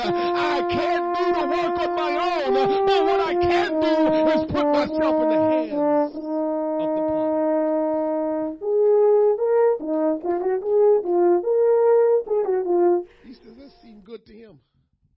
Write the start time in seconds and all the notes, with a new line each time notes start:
0.03 F4
2.44 G4
3.26 F4
3.66 D#4
4.52 D4
4.86 D#4
5.70 D4
6.14 D#4
8.61 G#4
9.38 A#4
9.80 D#4
10.23 F4
10.40 F#4
10.61 G#4
11.03 F4
11.43 A#4
12.27 G#4
12.45 F#4
12.65 F4